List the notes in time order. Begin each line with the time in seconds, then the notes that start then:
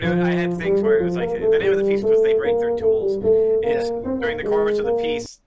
0.02 F3
0.63 G3
0.82 A3
0.99 F3
1.19 A#3
1.41 A3
1.61 G3
2.02 A3
2.44 A#3
2.80 A3
3.00 G3
3.23 A3
3.63 A#3
4.04 C4
4.21 A#3
4.43 G#3
4.83 A#3